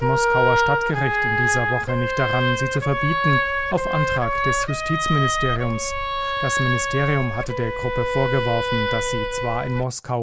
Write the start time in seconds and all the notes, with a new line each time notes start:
0.00 A#4
0.92 G#4
1.87 C5
2.80 C#5
3.76 C5
4.20 C#5
4.67 D#5
5.59 C#5
7.48 B4